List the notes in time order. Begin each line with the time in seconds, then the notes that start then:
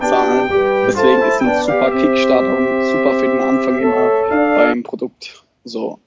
0.00 B3 D4 G4 G5
0.48 G3 G4 B4
0.94 A3 F4 C5 A5
1.20 E4
1.40 B3 D4 D5 G5
1.67 G4 F5
1.91 C4 C5 E5
3.79 A3 A4 C#5
4.29 D4 D5 F5